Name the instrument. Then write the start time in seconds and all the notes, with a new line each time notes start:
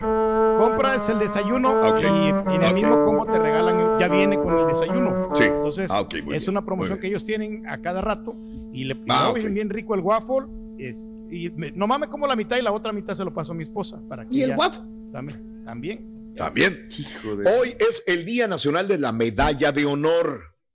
bassoon
0.01 A3
0.80 G#3
1.63 A3
2.02 G3
2.45 F#3
2.80 D3
3.26 A3
4.06 D3
4.46 E3
4.86 F#3
5.29 D3
5.69 A3